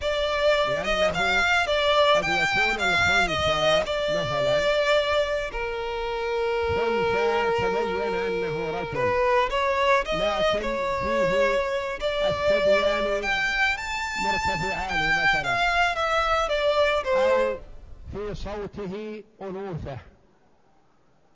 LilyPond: \new Staff \with { instrumentName = "violin" } { \time 4/4 \tempo 4 = 109 d''4. dis''8 f''4 d''4 | g''4 f''4 dis''4 d''4~ | d''2 ais'2~ | ais'1~ |
ais'16 b'4 cis''4 dis''4 cis''8.~ | cis''4.~ cis''16 d''2~ d''16 | g''4 a''2 g''4 | f''4 e''4 d''4 c''4 | }